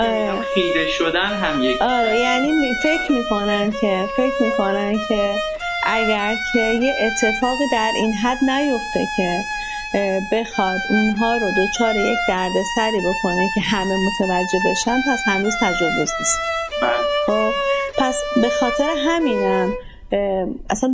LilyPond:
\new Staff \with { instrumentName = "violin" } { \time 4/4 \tempo 4 = 97 cis''2 dis''4 f''4 | fis''4 dis''4 cis''2 | dis''4 f''4 fis''4 g''4 | ais''4 gis''2.~ |
gis''4 g''4 gis''4 f''4 | ais''4 a''4 ais''4 a''4 | g''4 f''4 e''4 d''4 | cis''4 d''2 b'4 | }